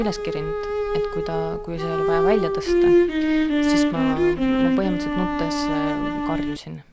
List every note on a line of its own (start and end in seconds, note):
0.00 1.72 G#4
1.77 2.65 G4
2.66 3.09 F4
3.09 3.49 D#4
3.49 3.93 D4
3.95 4.16 C4
4.16 4.36 F4
4.36 4.80 C4
4.83 6.57 D4